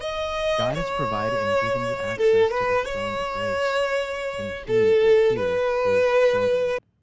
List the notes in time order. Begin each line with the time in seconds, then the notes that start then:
0.00 D#5
0.74 C#5
2.17 A4
2.51 B4
2.85 C#5
4.67 A4
5.36 B4